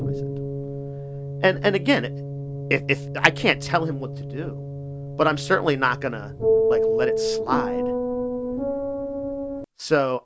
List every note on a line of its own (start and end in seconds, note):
0.00 6.40 C#3
6.40 7.47 A3
7.50 8.57 B3
8.57 9.64 C#4